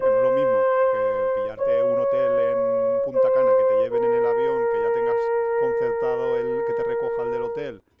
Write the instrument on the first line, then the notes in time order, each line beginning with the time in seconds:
horn
0.00 C5
1.57 C#5
3.13 C5
3.91 A#4